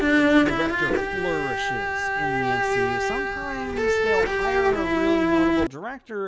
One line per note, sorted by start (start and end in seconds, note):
0.00 0.47 D4
0.49 0.69 E4
0.69 0.93 F4
0.96 3.77 G4
3.77 4.24 A4
4.26 4.73 G4
4.74 5.67 E4